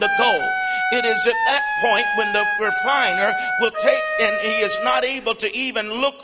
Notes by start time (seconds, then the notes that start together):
0.00 G5
0.39 F#5
1.30 A5
1.54 G#5
2.63 F#5
3.73 D#5